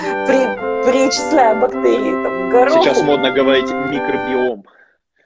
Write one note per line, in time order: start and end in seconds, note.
0.00 0.57 G3
0.00 0.56 D4
0.00 0.60 B4
0.00 0.56 G5
0.56 1.15 A3
0.56 1.14 C4
0.56 1.13 C5
0.56 1.69 F5
1.13 1.71 B3
1.13 1.70 D4
1.13 4.48 G4
1.71 2.81 C4
1.71 2.83 E5
2.81 3.37 B3
2.81 3.36 D4
2.81 3.10 G5
3.10 3.38 F5
3.36 3.92 C4
3.36 3.91 C4
3.36 3.66 E5
3.67 3.94 F5
3.91 4.47 B3
3.91 4.48 D4
3.91 4.48 G5